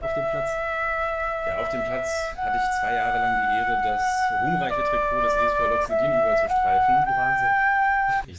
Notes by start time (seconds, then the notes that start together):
0.01 E5
2.35 F#5
4.69 D5
5.88 E5
6.48 F#5
7.05 G5